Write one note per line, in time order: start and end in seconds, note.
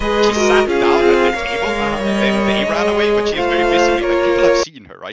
0.00 0.66 G#3
0.00 0.35 G#4
0.00 0.33 B4
0.00 0.67 D#5
0.34 0.66 F#4
0.34 0.67 A#4
0.66 0.99 C#4
0.66 1.32 F4
0.66 1.33 G#4
0.66 2.02 F5
0.99 1.32 C4
1.33 1.65 A#3
1.33 2.67 A#4
1.33 3.33 C#5
1.65 1.98 G#3
1.98 2.65 G3
1.98 3.36 D#5
2.65 3.32 G#3
2.65 3.34 G#4
3.34 3.99 A3
3.34 4.63 F4
3.34 4.00 C5
3.34 4.01 F5
3.99 4.63 A#3
3.99 4.63 A#4
3.99 4.63 C#5